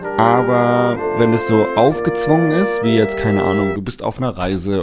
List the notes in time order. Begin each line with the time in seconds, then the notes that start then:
0.00 G3 D4 G4 A#4
0.49 D#4
0.92 A3 D4 F4 C5
1.43 C4
1.89 A#3 D5
2.83 G3 G4 E5